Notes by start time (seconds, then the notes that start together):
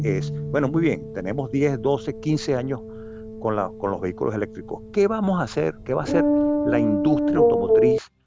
0.00 A3
6.07 D4
7.35 A#3
7.66 A3